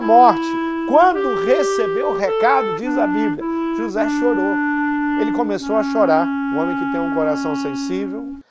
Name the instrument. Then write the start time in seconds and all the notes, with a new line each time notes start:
clarinet
0.00 E4
1.12 G4
2.24 A4
2.82 D4
3.36 E4
3.92 D4
5.58 C#4